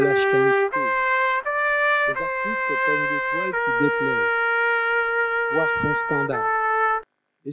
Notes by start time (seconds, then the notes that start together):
0.00 G4
0.72 C5
1.45 D5
2.15 C5
3.52 A#4
6.32 A4